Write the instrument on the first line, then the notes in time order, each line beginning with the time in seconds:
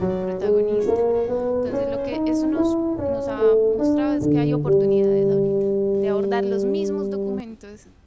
tuba
0.00 F#3
0.41 G#3
0.87 A#3
1.28 B3
1.71 C#4
2.11 D#4
2.55 E4
2.98 C#4
3.38 A3
3.78 D4
4.21 D3
4.65 G3